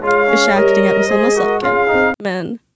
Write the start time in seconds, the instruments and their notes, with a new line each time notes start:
0.00 tuba G#3, trombone F4, horn C#5, trumpet F5
0.27 trombone C#4
0.54 tuba G3, trombone A#4, trumpet D#5
1.06 tuba G#3, trombone G#4, horn C5
1.34 trombone F#4, horn A#4
1.60 tuba C#4, trombone F4, horn G#4, trumpet F5
1.87 tuba C4, trombone D#4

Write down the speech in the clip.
försäkringar och sådana saker. Men